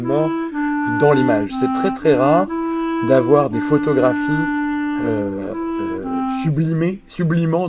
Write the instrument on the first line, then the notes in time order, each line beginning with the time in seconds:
clarinet
0.00 E4
0.50 D4
1.47 C4
2.00 D4
2.46 E4
3.50 D4
5.49 E4
6.00 C4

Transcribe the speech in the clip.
mort dans l'image. C'est très très rare d'avoir des photographies euh, euh, sublimées, sublimant,